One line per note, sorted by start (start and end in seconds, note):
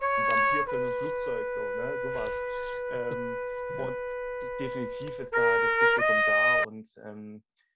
0.00 0.66 C#5
0.66 5.32 B4
5.32 5.98 A#4
5.98 6.64 D#5